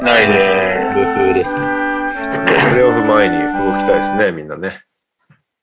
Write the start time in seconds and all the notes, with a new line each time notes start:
0.00 B3 G4 E5
0.68 A3 C4 A4 F#5
1.41 B3 D4 G4 G5
2.12 A3 C#4 A4
2.81 D4 F#5
3.52 G3 B4 G5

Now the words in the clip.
ないね無風ですね。ねプレイオフ前に動きたいですね、みんなね。